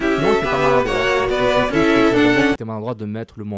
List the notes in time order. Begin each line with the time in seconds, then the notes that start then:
0.00 C#4 E4 G4 E5
0.19 F#4 A4
0.43 B3 G4 B4
0.84 A#3 F#4 C#5 F#5
1.29 B3 B4 D5
1.69 C#4 E4 A4 E5
2.12 D4 F#5
2.33 C#4